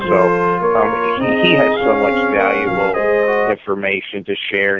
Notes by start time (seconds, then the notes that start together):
0.00 F3 F4 A4 C5
0.60 A#3 A#4 C#5
1.16 C4 D#4 G#4 D#5
1.76 C#4 F5
2.09 C4
2.35 A#3 C#5 F#5
2.66 F#3 A#4 F5
2.93 G#3 G#4 C5 D#5
3.26 F#4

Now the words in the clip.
So um, he he has so much valuable information to share.